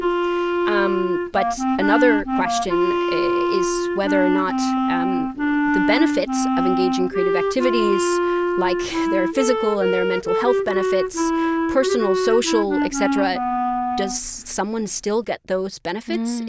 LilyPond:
\new Staff \with { instrumentName = "clarinet" } { \time 4/4 \tempo 4 = 135 f'2. ais8 c'8 | d'4 c'8 ais8 f'2~ | f'4 d'4 c'2 | d'2 c'2 |
g'4 f'2. | e'4 a'4 ais'4 a'8 g'8 | fis'4 e'4. fis'16 g'16 fis'4 | e'8 d'8 cis'4 b2 | }